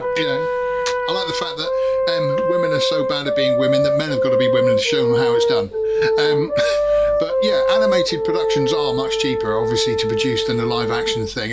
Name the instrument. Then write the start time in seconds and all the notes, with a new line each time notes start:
horn
0.00 B4
1.61 C5
3.25 D5
4.07 C5
4.84 A#4
5.71 A4
6.48 D5
7.28 C5
8.08 A4